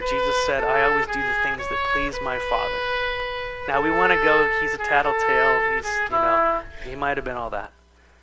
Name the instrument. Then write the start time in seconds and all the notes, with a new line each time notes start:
oboe
0.00 B4
0.57 A4
1.07 G#4
1.58 C#5
2.12 B4
3.72 A4
4.78 G#4
5.03 A4
5.83 G#4
6.10 E4